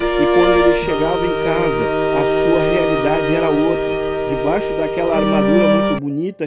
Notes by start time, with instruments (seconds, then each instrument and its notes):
0.00 cello A#3, viola F4, violin A#4 D5
0.82 cello D#3, viola G4, violin D#5
5.13 cello G3, violin D5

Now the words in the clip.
E quando ele chegava em casa, a sua realidade era outra. Debaixo daquela armadura muito bonita,